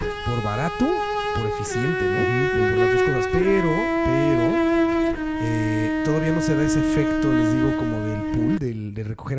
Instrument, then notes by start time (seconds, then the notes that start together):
cello
0.01 G#4
1.70 F#4
3.43 E4
5.15 D#4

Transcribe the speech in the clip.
Por barato, por eficiente, ¿no? Por las dos cosas. Pero, pero, eh, todavía no se da ese efecto, les digo, como del pool, del, de recoger